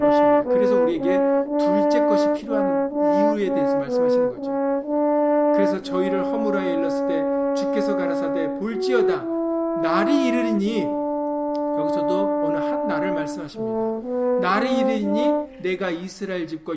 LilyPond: \new Staff \with { instrumentName = "horn" } { \time 4/4 \tempo 4 = 124 d'4 b4 cis'4 d'4~ | d'4 cis'4 d'4 cis'4 | b4 cis'4 d'2 | cis'1~ |
cis'2 fis'4 e'4~ | e'2 d'2~ | d'1 | a4 b4 c'4 d'4 | }